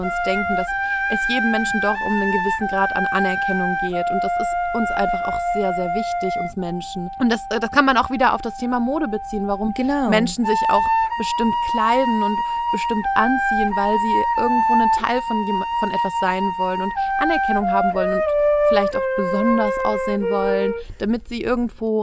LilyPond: \new Staff \with { instrumentName = "flute" } { \time 4/4 \tempo 4 = 92 f''4 g''2 a''4 | g''2 f''2~ | f''2 g''2~ | g''1 |
a''4 ais''2. | g''4 ais''4 a''4 ais''4~ | ais''2 g''4 f''8 dis''8 | d''4 c''2 ais'4 | }